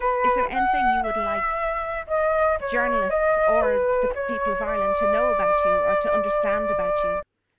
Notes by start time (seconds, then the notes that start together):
0.00 B4
0.52 F#5
1.02 E5
2.07 D#5
2.60 C#5
3.10 D#5
3.61 B4
4.14 C#5
4.65 D5